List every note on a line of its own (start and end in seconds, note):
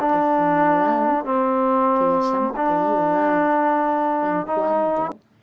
0.00 1.24 D4
1.24 2.53 C4
2.56 4.46 D4
4.46 5.11 D#4